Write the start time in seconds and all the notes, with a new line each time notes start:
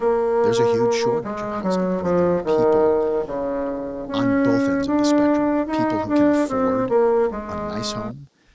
0.00 A#3
1.24 G#3
1.63 F#3
2.02 F3
2.43 D#3
3.27 C#3
4.07 C#4
4.86 D4
5.66 D#4
6.08 D4
6.48 C4
6.88 A#3
7.30 G#3